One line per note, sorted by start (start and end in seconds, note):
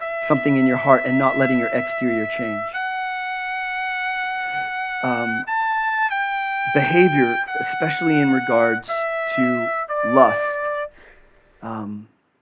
0.00 2.73 E5
2.73 5.46 F#5
5.46 6.10 A5
6.10 7.46 G5
7.47 8.83 F#5
8.87 9.88 E5
9.88 10.90 D5